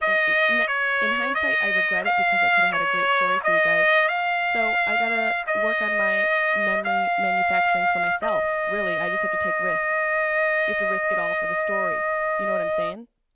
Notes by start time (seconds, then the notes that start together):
0.01 D#5
0.67 C#5
1.35 D#5
2.05 F5
2.72 C#5
3.43 D#5
4.08 F5
5.46 D#5
6.84 F5
8.21 D#5